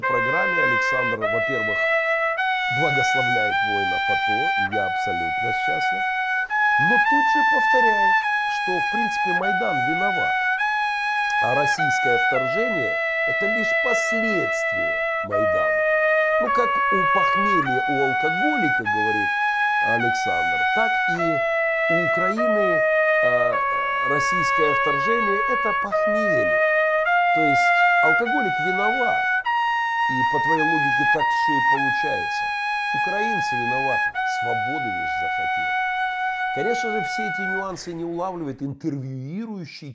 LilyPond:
\new Staff \with { instrumentName = "trumpet" } { \time 4/4 \tempo 4 = 51 c''4 e''4 fis''4 g''4 | fis''4. gis''8 a''4 gis''4 | fis''4 gis''4 fis''8 e''4.~ | e''4 dis''4 cis''4 fis''4 |
gis''4 fis''4 e''4 dis''4 | cis''2 dis''4 f''4 | fis''4 ais''4 gis''8 ais''8 gis''4~ | gis''4 fis''2. | }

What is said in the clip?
программе Александр, во-первых, благословляет воинов АТО, и я абсолютно счастлив, но тут же повторяет, что, в принципе, Майдан виноват– а российское вторжение– это лишь последствия Майдана. Ну, как у похмелья, у алкоголика, говорит Александр, так и у Украины э, российское вторжение– это похмелье. То есть алкоголик виноват. И по твоей логике так все и получается. Украинцы виноваты, свободы, видишь, захотели. Конечно же, все эти нюансы не улавливает интервьюирующий